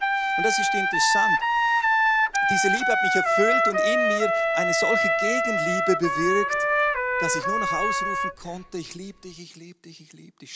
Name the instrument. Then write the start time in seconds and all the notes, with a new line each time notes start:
trumpet
0.00 G5
0.93 A5
1.40 A#5
1.81 A5
2.33 G5
2.79 F#5
3.25 E5
3.73 D#5
4.19 E5
6.02 C#5
6.49 D5
6.94 B4
7.42 C#5